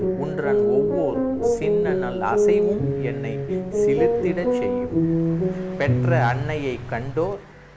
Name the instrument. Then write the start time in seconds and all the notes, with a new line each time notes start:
tuba
0.00 F#3
0.42 G#3
0.89 C#4
1.14 C4
1.40 A#3
1.60 G#3
1.85 F#3
2.29 G#3
2.79 C#3
3.48 F#3
3.72 G#3
3.97 A#3
4.21 F#3
4.42 B3
4.91 E3
5.38 F#3
5.86 B2